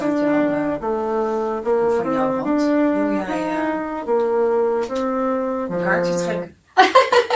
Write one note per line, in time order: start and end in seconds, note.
0.00 0.80 D4
0.81 1.62 A3
1.64 2.03 A#3
2.03 2.43 C4
2.43 3.24 D4
3.27 4.05 D#4
4.05 4.86 A#3
4.88 5.68 C4
5.68 6.45 F3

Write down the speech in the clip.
uit jouw, uh, van jouw hand. Wil jij uh, een kaartje trekken?